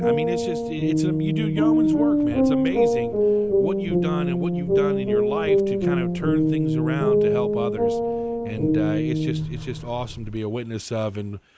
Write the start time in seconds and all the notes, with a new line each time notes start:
0.00 A#3
0.78 D#3
1.56 D#4
1.92 D4
2.34 C4
2.74 A#3
3.11 G#3
3.49 G3
3.90 F3
4.68 G3
5.06 G#3
5.45 G3
5.81 F3
6.23 D#3
6.99 G#3
7.76 A#3
8.59 D#3